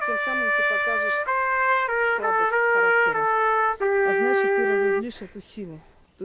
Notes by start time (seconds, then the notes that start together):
0.00 D5
1.26 C5
1.88 A#4
2.22 A4
2.51 A#4
3.13 A4
3.80 G4